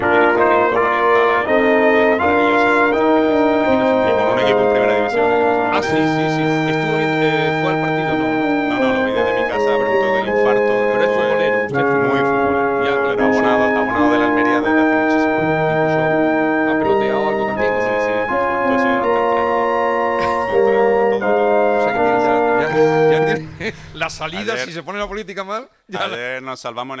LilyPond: <<
  \new Staff \with { instrumentName = "trumpet" } { \time 4/4 \tempo 4 = 82 ais'8 c''8 d''4 dis''4 f''4 | g''2 f''2 | g''1~ | g''8 gis''8 ais''4 gis''2 |
f''2 gis''2 | g''2. ais''4 | gis''2 ais''2~ | ais''4 f''2 g''4 | }
  \new Staff \with { instrumentName = "horn" } { \time 4/4 f'4 ais'4 a'4 ais'4~ | ais'4 c''2 ais'4~ | ais'1 | c''4 cis''4 c''2 |
gis'2. ais'4~ | ais'1 | c''4 cis''2.~ | cis''4 c''4 ais'2 | }
  \new Staff \with { instrumentName = "trombone" } { \time 4/4 d'8 dis'8 f'4 dis'4 f'4 | dis'2. d'4 | dis'1~ | dis'1 |
cis'2 dis'4 f'4 | dis'1~ | dis'4 f'2. | ais4 dis'4 d'4 ais4 | }
  \new Staff \with { instrumentName = "tuba" } { \time 4/4 ais2 c'4 d'4 | dis'8 d'8 c'8 ais8 gis4 ais4 | dis2. dis'8 d'8 | c'8 ais8 gis8 g8 gis2 |
cis4 cis'4 c'4 d'4 | dis'4 dis4 dis'4 g4 | gis4 cis'8 c'8 ais2 | g4 gis4 ais4 dis4 | }
>>